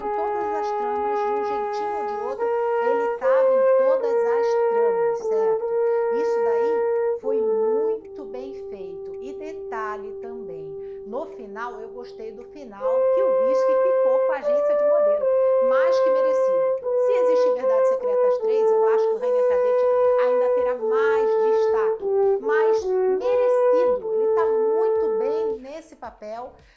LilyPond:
\new Staff \with { instrumentName = "horn" } { \time 4/4 \tempo 4 = 75 gis'2. ais'4 | c''4 ais'4. a'8 ais'4~ | ais'4 a'4 g'2~ | g'1 |
c''2 d''4 c''4~ | c''4 b'4 c''8 b'8 a'4 | b'2 a'4. g'8 | a'8 fis'8 b'4 a'2 | }